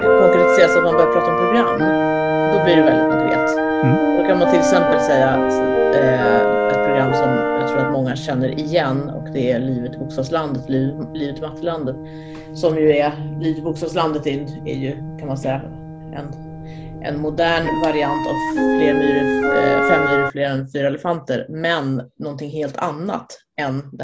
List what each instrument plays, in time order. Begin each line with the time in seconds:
0.00 tuba A3, trombone C4, horn C5, trumpet F5
0.88 tuba A#3, trombone F4, horn A#4, trumpet D5
1.75 tuba D#3, trombone D#4, trumpet G5
2.68 tuba D#4
3.09 trumpet F5
3.55 trumpet G5
3.99 tuba D4
4.40 tuba C4, trombone D4, horn D5
4.86 tuba B3
5.31 tuba C4, trombone D#4, horn G4
5.73 tuba A#3
6.17 tuba G#3, horn C5, trumpet F5
7.08 tuba A#3, trombone D4, horn A#4
7.94 tuba D#3, trombone D#4, trumpet G5
17.64 tuba D#4, trumpet A#5
18.55 tuba C4, horn G#4, trumpet G#5
19.42 tuba C#4, trombone C#4, trumpet F5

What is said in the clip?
konkretiserar så att man börjar prata om program, då blir det väldigt konkret. Mm. Och då kan man till exempel säga eh, ett program som jag tror att många känner igen och det är Livet i bokstavslandet, Livet i mattelandet. Som ju är, Livet i bokstavslandet är, är ju kan man säga en, en modern variant av fler myror, eh, fem myror fler än fyra elefanter, men någonting helt annat än det